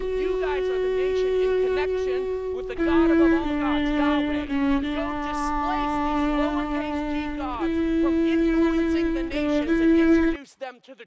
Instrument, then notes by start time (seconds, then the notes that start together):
viola
0.00 F#4
2.78 E4
3.44 D4
4.48 C#4
4.82 D4
7.59 E4
9.32 D4
9.66 E4